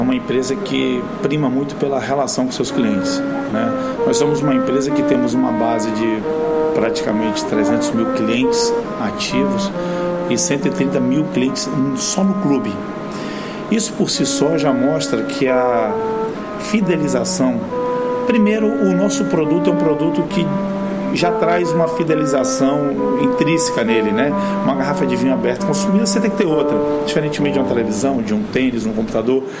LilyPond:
\new Staff \with { instrumentName = "bassoon" } { \time 4/4 \tempo 4 = 68 gis2. cis'4 | c'8 ais8 c'8 d'8 dis'4 dis4 | dis'8 d'8 c'8 ais8 gis8 g8 f4 | fis4 gis2. |
cis'4. b8 a8 gis8 fis4 | b4 cis'4 d'4 g4 | a8 b8 c'4 b4 a8 g8 | fis4 g4 d4 g,4 | }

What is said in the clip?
uma empresa que prima muito pela relação com seus clientes. Né? Nós somos uma empresa que temos uma base de praticamente 300 mil clientes ativos e 130 mil clientes só no clube. Isso por si só já mostra que a fidelização. Primeiro, o nosso produto é um produto que já traz uma fidelização intrínseca nele, né? Uma garrafa de vinho aberto consumida, você tem que ter outra. Diferentemente de uma televisão, de um tênis, um computador,